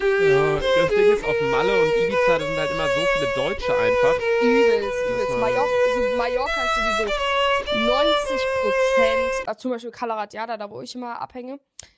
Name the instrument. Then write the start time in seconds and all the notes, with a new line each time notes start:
violin
0.00 G4
0.61 C5
0.89 G#4
1.22 A#4
2.10 B4
2.38 C#5
3.61 B4
4.19 A#4
4.81 B4
6.45 E5
7.07 D5
7.17 C#5
7.66 D5
8.24 C5